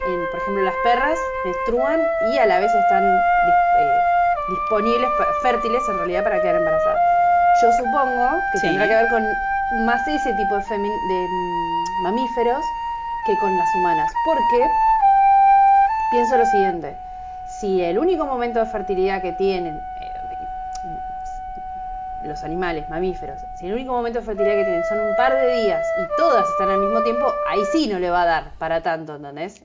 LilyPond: \new Staff \with { instrumentName = "flute" } { \time 4/4 \tempo 4 = 69 c''2 e''4 f''4~ | f''4 d''2 dis''4 | f''4 g''2.~ | g''16 ais''2. a''8.~ |
a''16 ais''8 a''8 g''4 a''8 g''8 fis''8.~ | fis''1~ | fis''1 | e''2 d''2 | }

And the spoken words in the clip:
En, por ejemplo, las perras menstruan y a la vez están dis- eh, disponibles, fértiles en realidad para quedar embarazadas. Yo supongo que Sí. tendrá que ver con más ese tipo de mm, mamíferos que con las humanas, porque pienso lo siguiente, si el único momento de fertilidad que tienen eh, los animales, mamíferos, si el único momento de fertilidad que tienen son un par de días y todas están al mismo tiempo, ahí sí no le va a dar para tanto, ¿entendés?